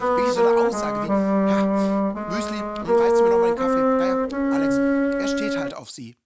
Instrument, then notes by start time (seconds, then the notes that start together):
bassoon
0.00 B3
0.35 A#3
0.71 G#3
1.07 G3
2.14 G#3
2.86 A#3
3.56 C4
4.30 C#4